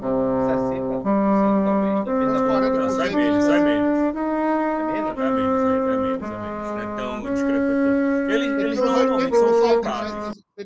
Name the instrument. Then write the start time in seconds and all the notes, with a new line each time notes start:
bassoon
0.00 C3
1.03 G3
2.05 C4
3.11 D4
4.13 D#4
5.15 C4
6.21 G#3
7.22 C#4
8.79 C4
9.30 A#3
9.81 G#3